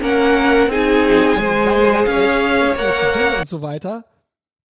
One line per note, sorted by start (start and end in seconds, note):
0.00 0.67 A#3
0.00 0.69 C#4
0.00 0.70 A#4
0.00 0.71 F#5
0.67 1.36 C4
0.67 1.37 D#4
0.67 1.39 G#4
0.67 2.05 G#5
1.37 2.06 G#3
1.37 2.75 G#4
1.37 2.08 C5
2.05 2.75 C#4
2.05 3.43 C#5
2.05 2.74 F5
2.75 3.43 A#3
2.75 3.43 A#4
2.75 3.43 F#5